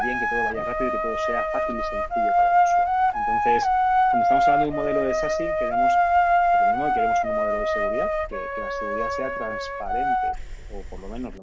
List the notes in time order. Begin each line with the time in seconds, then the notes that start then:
0.00 G#5
0.53 D#5
2.09 F5
2.85 F#5
3.13 G#5
3.63 F#5
4.13 F5
4.69 D#5
5.71 F5
6.72 F#5
6.98 F5
7.23 D#5
8.31 C#5
9.84 F#5